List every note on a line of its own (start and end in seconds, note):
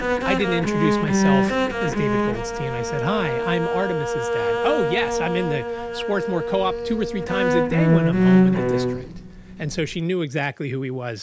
0.00 0.21 B3
0.21 0.41 C4
0.41 0.62 A#3
0.64 1.07 G#3
1.09 1.49 G3
1.49 1.70 C4
1.70 1.92 A#3
1.94 2.34 G#3
2.34 7.27 A#3
7.27 7.70 B3
7.71 8.11 E3
8.11 8.54 F#3
8.58 9.01 B2